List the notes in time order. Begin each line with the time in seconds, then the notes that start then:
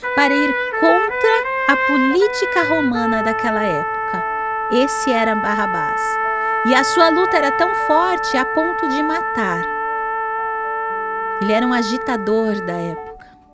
0.02 B4
0.72 A4
1.09 B4
1.44 C5
2.20 B4
2.93 A4